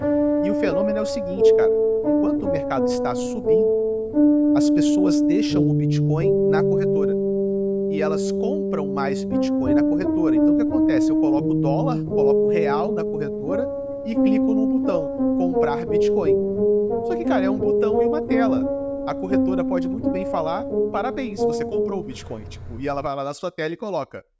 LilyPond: \new Staff \with { instrumentName = "tuba" } { \time 4/4 \tempo 4 = 87 d'4 cis'4 a4 d'8 cis'8 | b4 a4 d'2 | d4 g2.~ | g4. c'8 d'8 dis'8 d'8 dis'8~ |
dis'8 dis4 gis2 cis'8~ | cis'8 c'4 cis'8 c'8 ais8 gis8 g8 | gis8 ais8 c'8 gis8 ais8 c'8 cis'4 | c'4 cis'4 gis4 ais8 gis8 | }